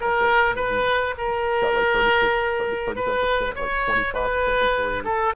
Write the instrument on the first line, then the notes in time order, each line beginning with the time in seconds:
oboe
0.00 A#4
0.55 B4
1.17 A#4
2.95 B4
3.55 C#5
4.13 B4
5.04 A4